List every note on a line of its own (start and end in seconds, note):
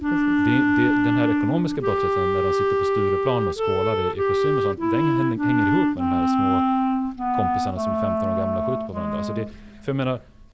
0.00 1.78 D4
1.80 3.56 G4
3.56 4.15 A4
4.15 4.75 G4
4.77 5.35 E4
5.35 5.95 D4
5.95 7.14 C4
7.15 7.73 B3
7.73 8.89 A3
8.89 9.49 G#3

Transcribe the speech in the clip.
Det, det, den här ekonomiska brottsligheten när de sitter på Stureplan och skålar i, i kostym och sånt, den häng- hänger ihop med de här små kompisarna som är 15 år gamla och skjuter på varandra. Alltså det, för jag menar,